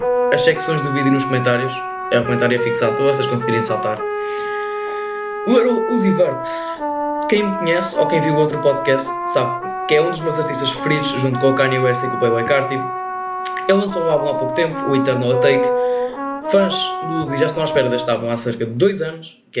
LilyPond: \new Staff \with { instrumentName = "trombone" } { \time 4/4 \tempo 4 = 106 b4 fis'2. | gis'8 ais'8 gis'4 a'8 fis'8 gis'4~ | gis'2 a'4 e'4 | d'4 e'4 d'4 e'4 |
f'4 fis'4 e'4 cis'4 | fis'1~ | fis'8 e'8 dis'4 cis'4 b4~ | b8 cis'8 dis'16 e'16 fis'4 e'8 dis'4 | }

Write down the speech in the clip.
as secções do vídeo nos comentários. É o comentário é fixado para vocês conseguirem saltar. O Uzi Vert. Quem me conhece ou quem viu outro podcast sabe que é um dos meus artistas preferidos, junto com o Kanye West e com o Playboy Carti. Ele lançou um álbum há pouco tempo, o Eternal Take. Fãs do Uzi já estão à espera deste álbum há cerca de dois anos, que